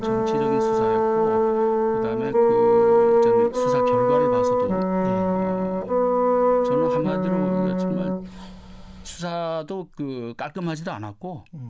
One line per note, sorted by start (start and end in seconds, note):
0.00 2.32 A3
2.32 3.49 A#3
3.51 4.67 B3
4.67 5.85 F#3
5.86 7.02 B3
7.02 8.20 F#3